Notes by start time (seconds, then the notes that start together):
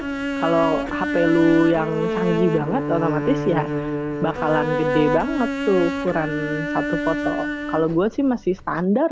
0.00 C#4
0.89 D4
1.74 A3
2.61 D3
4.34 B3
5.21 C#4
6.10 D4